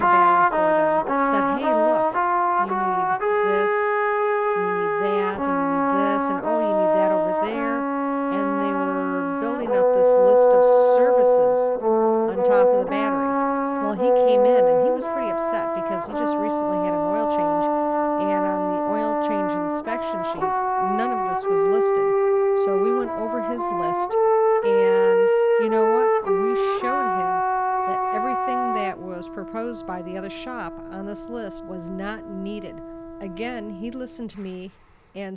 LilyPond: \new Staff \with { instrumentName = "trombone" } { \time 4/4 \tempo 4 = 56 f'8 dis'8 cis'8 dis'8 f'8 fis'8 gis'4~ | gis'4 cis'4 dis'4 cis'4~ | cis'4 b2 a8 b8 | cis'4 b4 e'4 d'4~ |
d'2~ d'8 e'8 fis'4 | g'4. e'8 f'8 a'8 ais'4 | a'8 g'8 fis'2 e'4~ | e'1 | }